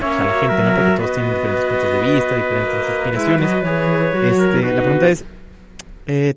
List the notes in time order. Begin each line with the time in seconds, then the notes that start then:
0.00 A#3 C#4 C#5 E5
0.29 F#4
0.48 F#3 A#4
0.97 B3 B4 D#5
2.63 A#3
3.13 G#3 E4 E5
3.39 F#3 F#4 D#5
3.62 E3 G#4 C#5
4.13 F#3 F#4
4.38 A#4
4.51 E4
4.62 B2 D#4 F#4 B4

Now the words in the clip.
pues, a la gente, ¿no? Porque todos tienen diferentes puntos de vista, diferentes inspiraciones. Este, la pregunta es, eh,